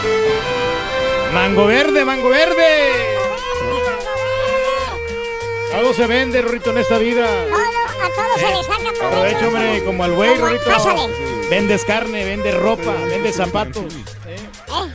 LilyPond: \new Staff \with { instrumentName = "violin" } { \time 4/4 \tempo 4 = 141 a'4 b'4 c''4 b'8 a'8 | g'4 c''4. b'8 c''4 | b'4. c''2 ais'8~ | ais'2.~ ais'8 c''8~ |
c''8 ais'4 gis'8 ais'8 c''4.~ | c''8 ais'2. c''8~ | c''8 d''4 ais'2~ ais'8~ | ais'4 c''4 ais'2 | }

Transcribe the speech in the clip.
Mango verde, mango verde. Todo se vende, Rorito, en esta vida. A todos se les saca provecho. Aprovecho, hombre, como al güey, Rorito. pásale. Vendes carne, vendes ropa, vendes zapatos, ¿Eh?